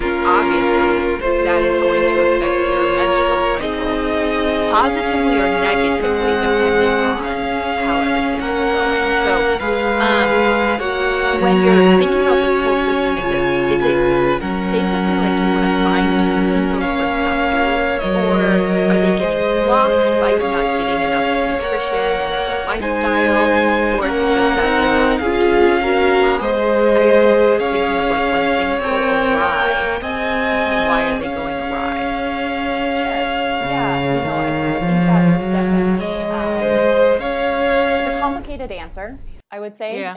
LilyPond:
<<
  \new Staff \with { instrumentName = "violin" } { \time 4/4 \tempo 4 = 50 ais'4 c''4 cis''4 dis''4 | f''4 fis''4 f''4 fis''4 | f''4 fis''8 ais''8 gis''2 | fis''2 f''4 dis''4~ |
dis''4 f''4 fis''4 gis''4 | fis''4 f''4 dis''4 f''4 | g''4 gis''4 f''2~ | f''2 dis''4 f''4 | }
  \new Staff \with { instrumentName = "violin" } { \time 4/4 f'4 c''4. ais'8 gis'4~ | gis'2. ais'4 | b'4 cis''2~ cis''8 b'8 | ais'2 cis''2 |
c''4 cis''2 c''4 | ais'4 gis'8 ais'8 c''4 cis''4~ | cis''4 dis''4 cis''2~ | cis''2~ cis''8 c''8 cis''4 | }
  \new Staff \with { instrumentName = "viola" } { \time 4/4 cis'4 f'2 dis'4 | cis'4 gis4 cis'2 | gis'4 fis'2 f'4 | cis'2. ais'4 |
gis'2 ais'4 dis'4 | cis'8 dis'8 f'8 fis'8 gis'2 | ais'4 gis'2.~ | gis'1 | }
  \new Staff \with { instrumentName = "cello" } { \time 4/4 ais4 a4 ais4 c'4 | cis'4 c'4 cis'4 ais4 | gis4 ais8 fis8 cis'4 cis4 | fis2 ais4 fis4 |
gis4 cis'4 ais4 gis4 | ais8 c'8 cis'4 gis4 cis'4 | c'8 ais8 c'4 cis'2 | cis8 dis8 f8 fis8 gis4 cis'4 | }
>>